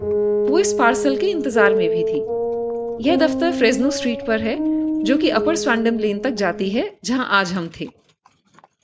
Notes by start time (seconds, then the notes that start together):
0.00 G#3
1.52 A3
2.26 A#3
3.06 C4
3.79 C#4
4.55 D#4
5.30 G#3